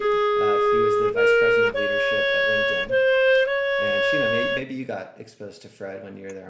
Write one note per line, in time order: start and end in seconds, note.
0.00 1.14 G#4
1.14 1.72 A#4
1.73 2.88 C#5
2.89 3.46 C5
3.46 4.62 C#5